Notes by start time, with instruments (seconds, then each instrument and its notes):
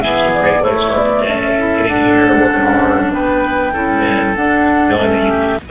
0.00 bassoon E3, clarinet B3, oboe G#4, flute E5
0.33 flute D5
0.62 bassoon A3, clarinet A3, oboe E4, flute C#5
0.94 bassoon B3, flute D5
1.27 bassoon C#4, oboe A4, flute E5
1.57 clarinet E4
1.87 bassoon D4, clarinet D4, flute F#5
2.51 bassoon C#4
3.12 bassoon B3, oboe B4, flute G5
3.72 bassoon C#4, clarinet E4, oboe A4
4.35 bassoon D4, clarinet D4, flute F#5
4.97 bassoon A3, clarinet C#4, flute E5
5.28 oboe G4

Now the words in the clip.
it's just a great way to start the day. Getting here, working hard, and then knowing that you've